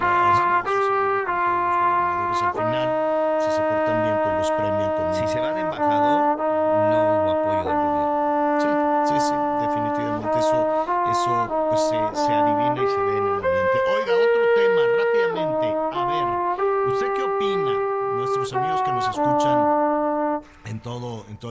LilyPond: \new Staff \with { instrumentName = "trombone" } { \time 4/4 \tempo 4 = 94 f'4 g'4 f'2 | dis'1~ | dis'4 d'4 dis'2 | d'1 |
dis'4 f'4 dis'4 d'4 | g'4 c''4 ais'2 | dis'4 f'4 g'2~ | g'4 fis'4 d'2 | }